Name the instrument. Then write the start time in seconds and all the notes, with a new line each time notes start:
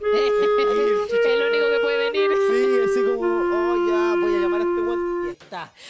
clarinet
0.00 G#4
1.08 A#4
2.13 G4
3.19 F4